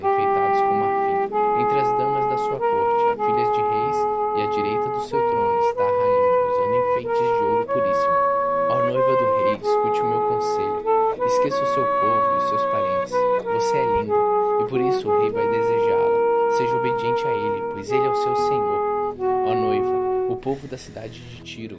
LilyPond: \new Staff \with { instrumentName = "saxophone" } { \time 4/4 \tempo 4 = 94 g'2 gis'2 | ais'4 gis'2. | ais'4 b'2 ais'4 | cis''2 c''4 gis'4~ |
gis'4 a'8 b'8 cis''2~ | cis''8 b'8 ais'4 gis'4 fis'8 gis'8 | ais'1 | gis'2 fis'2 | }